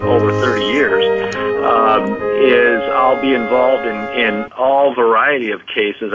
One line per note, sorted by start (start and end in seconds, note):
0.00 0.44 G#2
0.00 0.87 C4
0.00 0.86 G#4
0.00 2.62 D#5
0.44 0.85 G#3
0.85 1.29 G3
0.85 1.32 A#3
0.85 1.31 A#4
1.31 1.53 G#3
1.31 1.54 C4
1.31 1.96 G#4
1.53 1.74 A#3
1.53 1.75 C#4
1.74 2.18 C4
1.74 2.19 D#4
1.96 2.18 A#4
2.18 2.61 G#3
2.18 4.48 G#4
2.18 2.61 C5
2.61 4.47 C#4
2.61 4.48 C#5
2.61 4.48 F5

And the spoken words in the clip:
over 30 years, um, is I'll be involved in in all variety of cases.